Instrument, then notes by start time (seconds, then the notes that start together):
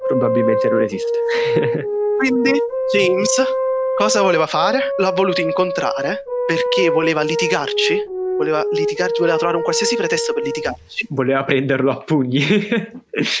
horn
0.00 C5
0.91 A#4
1.79 G#4
2.26 A#4
2.69 C5
4.50 C#5
6.26 B4
7.15 A#4
7.61 G#4
8.06 F#4
8.52 G#4
8.94 A#4